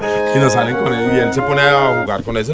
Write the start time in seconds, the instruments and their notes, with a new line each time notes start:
0.00 tuba G#3, trombone D#4, horn C5, trumpet G#5
0.67 tuba A#3, trombone C#4, horn A#4, trumpet F#5
1.03 tuba C4, trombone D#4
1.34 tuba C#4, trombone F4, horn G#4, trumpet F5
1.72 trombone D#4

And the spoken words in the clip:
Y nos salen con él y él se pone a jugar con eso.